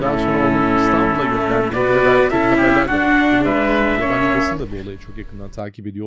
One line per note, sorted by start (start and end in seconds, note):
0.00 1.14 A2
0.00 1.71 C#4
0.00 1.74 E4
0.00 1.72 A4
1.14 1.71 A3
1.72 2.30 B3
1.72 2.31 F#4
1.72 2.31 B4
1.72 2.29 D5
2.29 2.87 C#4
2.29 2.88 E4
2.29 2.56 A4
2.29 2.86 E5
2.56 2.85 G4
2.86 3.45 D4
2.86 4.02 D4
2.86 3.43 F#4
2.86 3.44 F#5
3.44 3.99 G#3
3.44 4.00 B4
3.44 4.59 E5
3.99 4.56 A#3
3.99 4.59 C#4
3.99 4.57 C#5